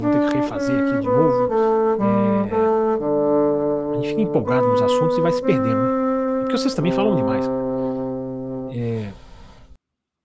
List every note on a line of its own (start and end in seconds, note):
0.00 0.49 D4
0.53 1.03 C#4
1.03 1.48 B3
1.48 1.97 A3
1.97 2.46 G3
2.50 2.98 A3
2.98 4.44 D3
4.44 5.41 B3
5.41 6.76 C4
6.79 8.76 C3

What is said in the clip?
vou ter que refazer aqui de novo. É, a gente fica empolgado nos assuntos e vai se perdendo, né? É porque vocês também falam demais. É,